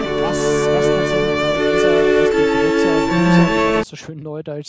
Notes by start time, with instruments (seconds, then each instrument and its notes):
0.00 cello D3, viola A3, violin F#4 D5
1.55 cello D4, viola F#4, violin A4
2.30 cello C#4, viola E4, violin A5
3.08 cello F3, violin C#5
3.47 cello A3